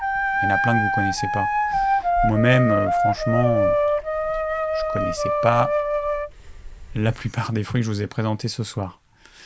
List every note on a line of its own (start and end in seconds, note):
0.00 1.14 G5
1.15 1.72 G#5
1.72 2.01 G5
2.03 2.31 F5
2.32 2.85 D#5
2.85 3.14 F5
3.17 3.43 D#5
3.43 4.01 D5
4.03 5.16 D#5
5.16 6.30 D5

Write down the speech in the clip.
Il y en a plein que vous connaissez pas. Moi-même, euh, franchement, je connaissais pas la plupart des fruits que je vous ai présentés ce soir.